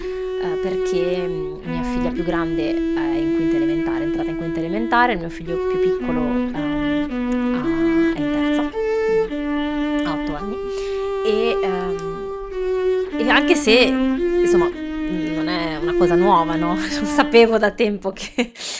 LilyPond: \new Staff \with { instrumentName = "viola" } { \time 4/4 \tempo 4 = 110 fis'2. b4 | e'1~ | e'2 fis'4 b4 | d'4 b4 e'4 d'4 |
a'4 d'2 g'4~ | g'2. fis'4 | d'4 c'4 f'4 dis'4~ | dis'4 f'4 dis'4 d'4 | }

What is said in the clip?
uh, perché mh, mia figlia più grande è in quinta elementare, è entrata in quinta elementare, il mio figlio più piccolo um, ha, è in terza, ha otto anni, e, um, e anche se insomma non è una cosa nuova, no? Sapevo da tempo che